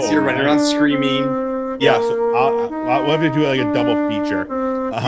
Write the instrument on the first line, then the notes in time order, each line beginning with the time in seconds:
bassoon
0.00 D#4
0.43 D4
0.89 C4
1.80 A#3
2.69 D#4
3.55 D4
4.48 C4